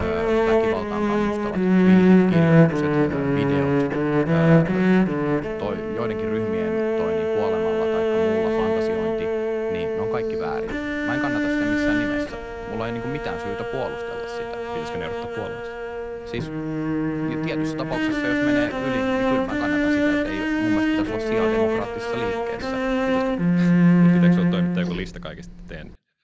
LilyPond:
\new Staff \with { instrumentName = "cello" } { \time 4/4 \tempo 4 = 77 a4 gis4 fis4 e8 d8 | cis4 d8 e8 fis8 d8 a4~ | a1~ | a4.~ a16 d'2 ais16~ |
ais1~ | ais4 dis2 dis'16 d'8. | c'4 d'4 dis'4 a4 | ais4 c'4 f2 | }